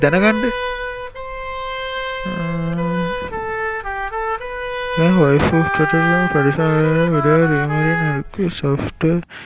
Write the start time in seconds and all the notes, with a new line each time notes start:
0.00 B4
1.14 C5
2.76 B4
3.30 A4
3.83 G4
4.10 A4
4.39 B4
5.49 G4
6.57 A4
6.82 B4
7.11 E4
7.40 F#4
7.67 G#4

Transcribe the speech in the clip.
දැනගණ්ඩ ටඩිසාන විඩ රීමරින් හරක සොෆ්ට